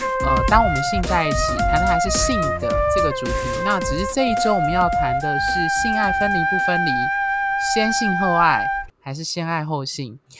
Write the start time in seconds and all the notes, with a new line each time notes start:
0.00 C5
0.50 F5
1.06 D#5
1.57 F5
2.06 D#5
2.61 D5
3.10 C5
4.17 F5
5.20 G5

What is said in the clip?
呃，当我们性在一起，谈的还是性的这个主题。那只是这一周我们要谈的是性爱分离不分离，先性后爱。还是先爱后性？